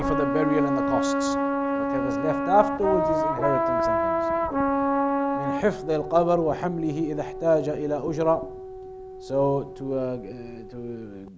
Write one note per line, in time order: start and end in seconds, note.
0.00 2.81 C#4
2.81 3.38 D#4
3.40 4.50 E4
4.50 5.63 C#4
5.64 11.28 F#4